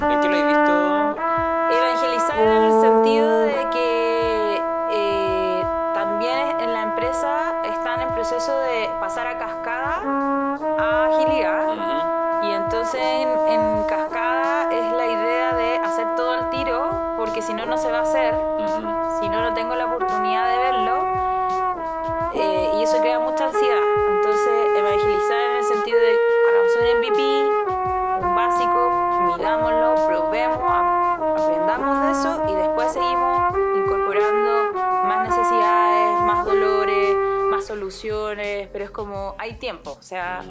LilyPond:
\new Staff \with { instrumentName = "trombone" } { \time 4/4 \tempo 4 = 51 d'4 e'4 a4 e'4~ | e'1~ | e'8 cis'8 dis'4 e'4 dis'4 | e'2. dis'4 |
e'4 fis'4. e'8 dis'4 | gis'2 ais'4 gis'8 fis'8 | f'4 dis'4 f'8 dis'8 cis'8 dis'8 | f'8 g'8 gis'8 fis'8 f'4 g'4 | }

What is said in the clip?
¿En qué lo has visto? Evangelizar en el sentido de que eh, también en la empresa están en proceso de pasar a cascada a agilidad. Y entonces en, en cascada es la idea de hacer todo al tiro, porque si no, no se va a hacer. Si no, no tengo la oportunidad de verlo. Eh, y eso crea mucha ansiedad. Entonces, evangelizar en el sentido de hagamos un MVP, un básico, midámoslo, probemos, ap- aprendamos de eso y después seguimos incorporando más necesidades, más dolores, más soluciones, pero es como hay tiempo, o sea, Mm.